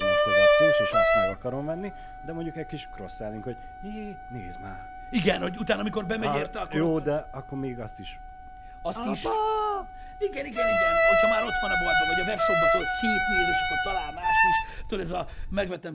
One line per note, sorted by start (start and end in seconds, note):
0.00 0.92 D5
0.92 1.34 E5
1.34 10.50 F#5
10.55 11.45 E5
11.45 12.37 F#5
12.38 12.80 E5
12.80 14.17 F#5
14.22 14.68 A5